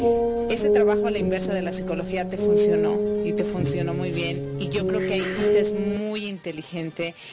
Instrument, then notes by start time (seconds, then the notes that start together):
tuba
0.00 A#3
0.58 G#3
1.19 F#3
2.37 G#3
3.59 C#3
4.77 F#3
5.37 G#3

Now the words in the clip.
ese trabajo a la inversa de la psicología te funcionó y te funcionó muy bien y yo creo que ahí fuiste muy inteligente